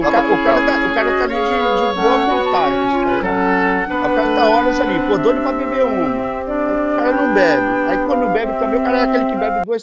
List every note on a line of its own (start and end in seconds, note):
0.00 1.59 C#4
0.00 0.96 E4
0.00 1.28 G#4
0.00 0.95 C#5
0.95 1.28 F#4
0.95 1.28 D#5
1.28 1.95 G#4
1.28 3.06 C#5
1.28 1.94 F5
1.59 1.91 B3
1.94 2.27 A3
1.94 2.26 C#4
1.94 2.43 F#5
2.26 2.58 B3
2.26 2.90 F#4
2.44 2.60 A5
2.58 3.20 C#4
2.58 3.23 G#5
2.90 3.22 F4
3.07 3.22 B4
3.20 3.85 F#3
3.20 3.85 C#4
3.20 3.87 A4
3.20 5.15 F#5
3.85 4.19 B3
3.85 5.78 D4
3.85 5.17 B4
4.19 4.51 A3
4.51 4.83 B3
4.83 7.09 C4
5.15 9.64 G4
5.15 6.44 E5
5.81 6.45 C4
6.46 8.40 D4
6.46 7.10 D5
7.09 8.38 B3
7.09 8.06 G5
8.07 8.39 F5
8.40 9.64 C4
8.40 9.36 E5
9.36 9.64 F5